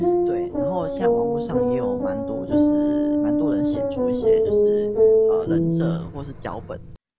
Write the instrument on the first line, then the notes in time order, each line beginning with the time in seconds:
tuba
0.00 F4
0.53 C#4
1.00 A#3
1.52 B3
1.99 C#4
2.50 D4
3.73 C#4
3.96 B3
4.21 A3
4.46 G#3
4.95 A3
5.46 E3